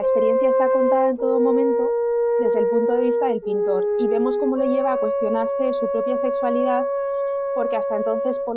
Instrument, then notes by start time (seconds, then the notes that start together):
horn
0.00 C5
1.18 A#4
3.42 G#4
4.54 C#5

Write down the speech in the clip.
experiencia está contada en todo momento desde el punto de vista del pintor y vemos cómo le lleva a cuestionarse su propia sexualidad porque hasta entonces Paul